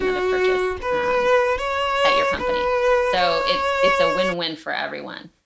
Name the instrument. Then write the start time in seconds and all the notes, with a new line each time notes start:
violin
0.00 F#4
0.81 B4
1.58 C#5
2.38 B4
3.16 C#5